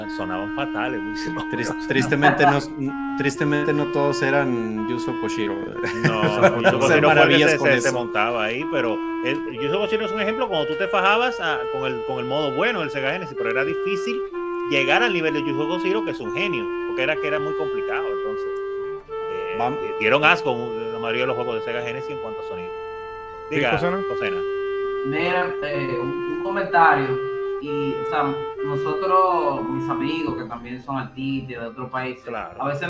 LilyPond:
\new Staff \with { instrumentName = "clarinet" } { \time 4/4 \tempo 4 = 63 dis'2. cis'8 f'8~ | f'4 e'4 f'2~ | f'4 e'4 a'4 ais'4 | a'2 g'4 f'4 |
e'4 f'4 g'2 | a'1~ | a'4 g'2 f'4 | g'4 a'4 g'8. f'16 e'4 | }